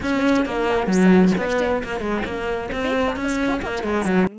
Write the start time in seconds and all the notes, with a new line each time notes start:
0.02 C#4
0.45 A#3
0.87 F#3
1.37 B3
1.83 A#3
2.00 G#3
2.24 A#3
2.71 C4
3.15 C#4
3.62 A#3
3.83 G#3
4.05 F#3